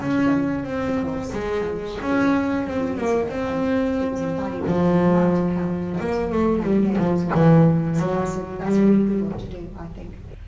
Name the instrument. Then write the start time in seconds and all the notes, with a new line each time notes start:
double bass
0.00 C#4
0.64 C4
1.32 G#3
2.01 C#4
2.67 C4
2.97 A#3
3.28 C4
4.66 F3
6.00 A#3
6.32 A3
6.63 G3
6.98 F3
7.34 E3
7.99 F#3
8.65 G3